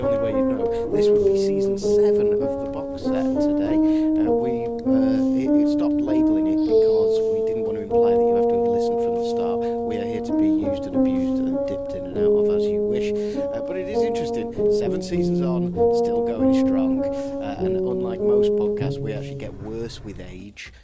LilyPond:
\new Staff \with { instrumentName = "tuba" } { \time 4/4 \tempo 4 = 99 cis'8 c'8 ais8 gis8 g4 gis4 | cis'4 c'8 d'8 dis'4 ais4 | c'4 d'4 dis'4 a4~ | a4 ais2.~ |
ais4 dis'8 cis'8 c'4 cis'4 | gis2 cis'4 ais4 | gis8 fis8 f4 ais4 c'4 | cis'4 fis4 gis4 cis4 | }